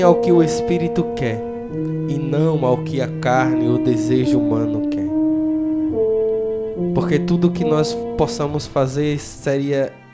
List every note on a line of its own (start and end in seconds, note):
0.00 1.69 A#3
1.69 3.35 D#3
3.35 4.19 D#4
4.23 5.06 D4
5.06 5.90 D#4
5.92 6.76 A3
6.76 7.59 F3
7.59 8.43 A#3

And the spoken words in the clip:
ao que o Espírito quer, e não ao que a carne e o desejo humano quer. Porque tudo que nós possamos fazer seria,